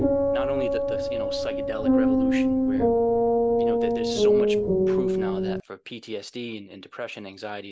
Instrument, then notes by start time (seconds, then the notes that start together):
tuba
0.00 C#4
1.85 C4
2.79 A#3
4.15 G#3
4.67 F#3